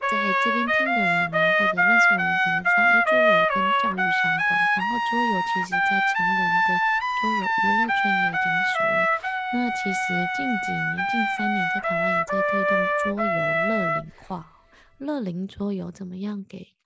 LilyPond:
\new Staff \with { instrumentName = "trumpet" } { \time 4/4 \tempo 4 = 137 cis''4. dis''8 f''4 dis''4 | f''4 fis''4 f''4 dis''4 | cis''4 fis''4 gis''4 ais''4~ | ais''4 g''4 a''2 |
b''4 a''4 g''4 fis''4 | e''4 fis''2.~ | fis''4 g''4 fis''4 e''4 | d''2 e''2 | }